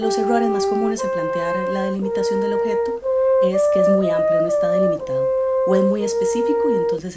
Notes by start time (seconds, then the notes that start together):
0.00 G4
0.97 C5
2.01 A#4
3.02 C5
3.51 D5
4.01 D#5
4.49 D5
4.99 C5
5.99 A#4